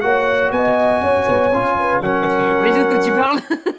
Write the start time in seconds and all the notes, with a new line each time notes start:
0.00 A#3 F#4 C#5 F#5
0.51 B3 D#5 G#5
1.01 C#4 C#5
1.28 B3
1.51 C#4 F4
1.79 B4
2.00 F#3 C#4 A#4 F#5